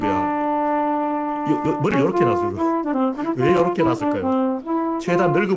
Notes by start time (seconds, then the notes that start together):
0.00 D4
1.88 C#4
2.10 F4
2.54 E4
2.84 D4
2.93 C4
3.16 D4
3.23 E4
3.36 F4
3.76 E4
3.97 D4
4.19 C4
4.63 E4
5.03 F4